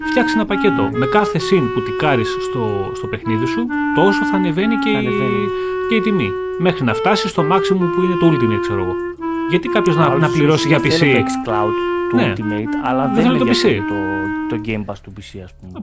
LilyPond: \new Staff \with { instrumentName = "clarinet" } { \time 4/4 \tempo 4 = 131 dis'4 cis'4 gis'4 fis'4~ | fis'2. e'4 | d'2 cis'4 fis'4~ | fis'2. a'4 |
g'4 f'2. | e'4 f'2 e'4 | c'4 f'2 dis'8 d'8 | c'4 f'4 dis'2 | }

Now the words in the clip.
φτιάξει ένα πακέτο. Ναι. Με κάθε συν που τικάρεις στο, στο παιχνίδι σου, τόσο θα ανεβαίνει και, Θα η, ανεβαίνει. και η τιμή. Μέχρι να φτάσεις στο maximum που είναι το Ultimate, ξέρω εγώ. Γιατί κάποιος να, Άλλος να πληρώσει για δεν θέλω PC. το xCloud του Ναι. Ultimate, αλλά Δεν δεν, θέλω με το PC. ενδιαφέρει το, το Game Pass του PC, ας πούμε.